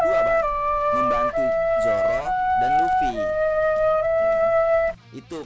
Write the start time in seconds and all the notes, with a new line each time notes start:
0.00 E5
0.42 D5
1.32 E5
2.23 F#5
3.13 D#5
4.02 E5